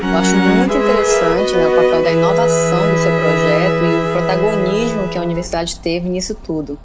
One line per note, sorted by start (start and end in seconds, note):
0.00 0.68 F#3
0.00 0.67 C#4
0.00 0.66 A#4
0.00 0.68 F#5
0.66 1.02 G#3
0.66 1.35 G#4
0.66 5.44 B4
0.66 1.36 E5
1.02 1.36 A#3
1.36 2.02 B3
1.36 2.04 F#4
1.36 2.02 D#5
2.02 5.43 E3
2.02 5.45 G#4
2.02 5.43 E5